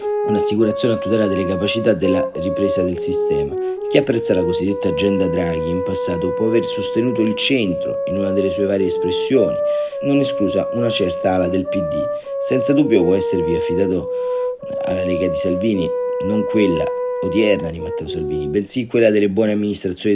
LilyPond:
\new Staff \with { instrumentName = "horn" } { \time 4/4 \tempo 4 = 103 gis'4 cis''2~ cis''8 c''8 | cis''4 gis'4 fis'8 gis'8 ais'4 | b'1~ | b'4 cis''2 a'4 |
d''4 cis''2. | d''4 cis''4 ais'2 | b'4 cis''2 b'4~ | b'2~ b'8 ais'8 fis'4 | }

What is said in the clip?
un'assicurazione a tutela delle capacità della ripresa del sistema. Chi apprezza la cosiddetta agenda Draghi in passato può aver sostenuto il centro in una delle sue varie espressioni, non esclusa una certa ala del PD. Senza dubbio può esservi affidato alla Lega di Salvini, non quella odierna di Matteo Salvini, bensì quella delle buone amministrazioni